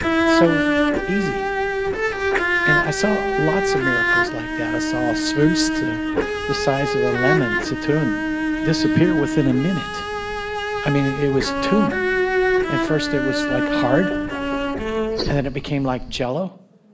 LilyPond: \new Staff \with { instrumentName = "cello" } { \time 4/4 \tempo 4 = 126 e'4 d'4 g'2 | a'8 g'8 f'4 g'2 | f'4 dis'2.~ | dis'4 gis'2 fis'8 f'8 |
dis'1 | gis'1 | cis'4 fis'4. e'8 d'4~ | d'2 cis'4 a4 | }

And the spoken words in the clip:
so easy. And I saw lots of miracles like that. I saw a the size of a lemon, citron, disappear within a minute. I mean, it was a tumor. And first it was like hard, and then it became like jello,